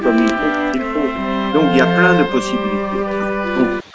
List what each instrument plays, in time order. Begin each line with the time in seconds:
0.00 cello C4, viola E4, oboe G4, flute E5
0.37 cello B3, viola D4
0.77 cello A3, viola C4, oboe C5
1.17 cello G3
1.51 cello F3, viola A4, flute F5
2.26 cello G3, viola G4, flute D5
3.06 oboe B4
3.43 viola F4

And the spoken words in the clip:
comme il faut, il faut. Donc il y a plein de possibilités. Donc